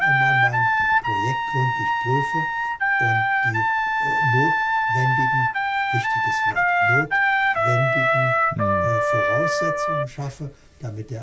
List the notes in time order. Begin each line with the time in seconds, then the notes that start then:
0.00 G5
0.52 A5
1.03 A#5
2.79 G5
3.53 A5
5.54 G5
6.03 A5
6.55 F5
7.10 G5
7.55 E5
8.58 D5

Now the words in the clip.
einmal mein Projekt gründlich prüfe und die äh, notwendigen, wichtiges Wort, notwendigen mhm. äh, Voraussetzungen schaffe, damit der